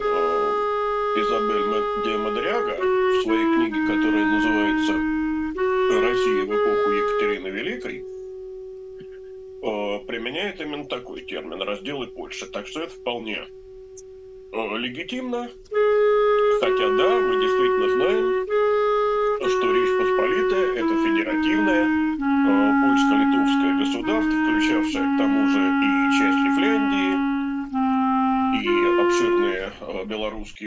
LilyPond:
\new Staff \with { instrumentName = "clarinet" } { \time 4/4 \tempo 4 = 65 gis'2. fis'8 e'8 | dis'2 fis'4 gis'4 | fis'1~ | fis'1~ |
fis'4 gis'4 fis'2 | gis'4 fis'4. e'8 dis'4 | cis'2 dis'4 cis'4~ | cis'2 c'4 f'4 | }